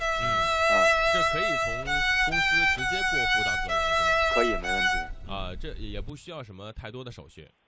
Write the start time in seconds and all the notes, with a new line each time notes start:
0.00 E5
1.86 F#5
2.31 G5
2.78 F#5
3.68 E5
4.63 F#5